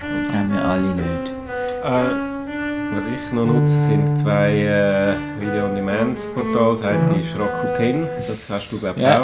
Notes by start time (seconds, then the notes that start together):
0.01 D4
0.49 C#4
1.00 C4
1.46 B3
1.97 C#4
2.46 D4
3.44 D3
4.91 D4
5.43 B3
5.90 A3
6.14 G#3
6.39 A3
6.90 E3
7.37 B3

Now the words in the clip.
Oder? Haben wir alle nicht. Äh, Was ich noch nutze, sind zwei äh, Video-on-Demand-Portale. Das eine ist Rakuten, das hast du glaube ich Ja.